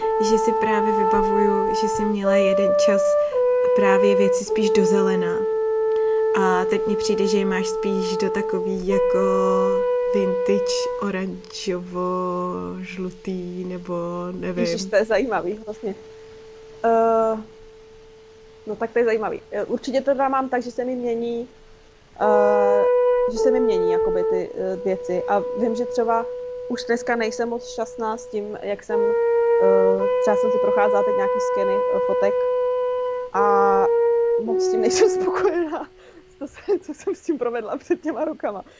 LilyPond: \new Staff \with { instrumentName = "horn" } { \time 4/4 \tempo 4 = 54 a'2 d''4 b'4 | a'1 | b'2 a'2~ | a'1~ |
a'1 | b'4 a'4 b'2~ | b'2 ais'4 b'4~ | b'2 ais'4 fis'4 | }